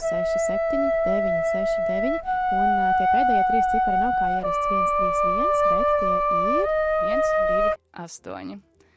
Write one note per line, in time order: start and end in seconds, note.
0.00 2.21 E5
2.21 4.42 F#5
4.42 6.63 D5
6.63 7.74 D#5